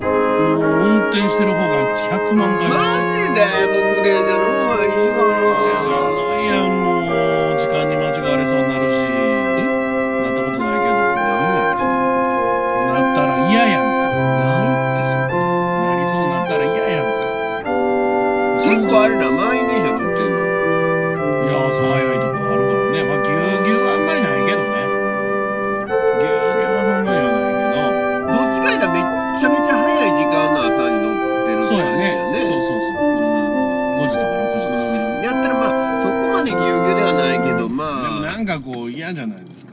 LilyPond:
<<
  \new Staff \with { instrumentName = "trumpet" } { \time 4/4 \tempo 4 = 51 gis'8 ais'8 c''4 cis''4 dis''8 cis''8 | c''4 f''2 e''4~ | e''4 f''8 g''8 gis''4 g''4~ | g''4 a''4 g''4 f''4 |
e''4 d''4 e''4 d''4~ | d''2 fis''4 g''4 | a''2 g''4 a''4~ | a''4 g''2 f''4 | }
  \new Staff \with { instrumentName = "horn" } { \time 4/4 dis'4 gis'2 ais'4 | gis'2 cis''4 c''4~ | c''4 gis'8 ais'8 c''2~ | c''2. g'4~ |
g'8 a'8 b'4 c''4 b'4~ | b'2 c''4 d''4 | e''4 d''4. c''4. | d''2 c''8 ais'8 a'4 | }
  \new Staff \with { instrumentName = "trombone" } { \time 4/4 c'8 cis'8 dis'4 f'4 dis'4~ | dis'4 f'4 g'2~ | g'4 f'2. | e'4 f'4 e'4 d'4 |
e'8 f'8 g'2.~ | g'2 a'4 g'4~ | g'8 f'16 e'16 f'4 g'4 f'4~ | f'2 e'4 c'4 | }
  \new Staff \with { instrumentName = "tuba" } { \time 4/4 gis2 f4 g4 | gis4 cis'8 c'8 ais4 c'4~ | c'4 cis'4 c'8 ais8 c'4 | c4 f4 a4 b4 |
c'4 f8 e8 d8 c8 g4~ | g2 a4 b4 | c'4 d'4 e'4 f'8 e'8 | d'8 c'8 ais4 c'4 f4 | }
>>